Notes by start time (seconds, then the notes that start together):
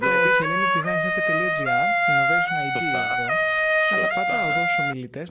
0.01 B4
0.41 C#5
0.84 D#5
1.65 F5
2.47 F#5
3.29 D#5
4.10 F5